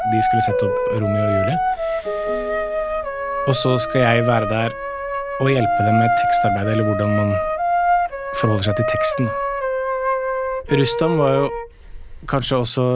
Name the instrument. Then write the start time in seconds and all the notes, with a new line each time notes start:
flute
0.00 F#5
0.48 B4
1.00 E5
1.49 F#5
1.76 E5
2.02 D#5
3.03 C#5
3.52 D#5
4.57 C#5
5.57 F5
6.60 D#5
7.57 F5
8.10 C#5
8.63 D#5
9.11 C#5
9.60 C5
10.67 A#4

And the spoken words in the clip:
De skulle sette opp Romeo og Julie. Og så skal jeg være der og hjelpe dem med tekstarbeidet, eller hvordan man forholder seg til teksten. Rustam var jo kanskje også